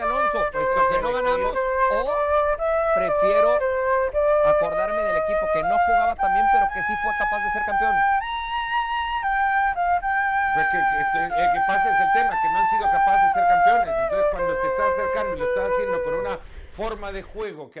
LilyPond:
\new Staff \with { instrumentName = "flute" } { \time 4/4 \tempo 4 = 117 d''4 c''4 b'4 c''4 | d''4 e''4 d''4 c''4 | d''4 dis''2 f''4 | g''4 gis''2 g''4 |
ais''2 g''4 f''8 g''8~ | g''2 f''8 g''4. | a''4 g''4 f''4 e''8 d''8 | c''2 b'2 | }